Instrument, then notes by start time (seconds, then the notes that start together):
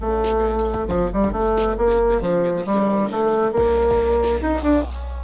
bassoon
0.00 A3
0.87 F3
1.13 G3
1.32 A3
1.77 A#3
2.21 F3
2.65 G3
3.10 A3
3.52 A#3
4.41 D#4
4.62 D4